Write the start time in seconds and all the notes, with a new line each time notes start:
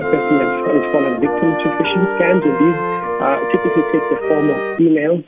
0.00 A3 C4 F4 F5
0.61 D#5
1.23 A#3 D4 D5
1.81 G3 G4 A#4
2.11 A#4
2.41 F3 F4 C5
2.70 A4
2.99 A#3 A#4 D5
3.60 A3
4.20 G3 G4 D#5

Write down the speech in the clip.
a person has, has, fallen victim to phishing scams, and these uh, typically take the form of emails